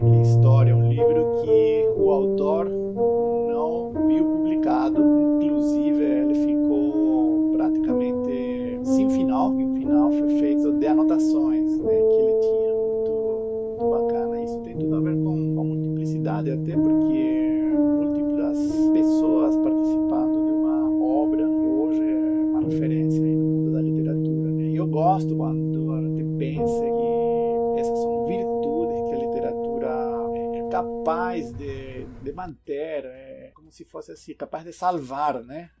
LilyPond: \new Staff \with { instrumentName = "tuba" } { \time 4/4 \tempo 4 = 61 ais,4 ais8 a8 g4 ais4 | dis'4 d'2 dis'4 | b4 c'4 d'4 dis'4 | a2 ais4 dis4~ |
dis4 dis'4 d'4 dis'4~ | dis'2. dis4~ | dis2. ais4~ | ais1 | }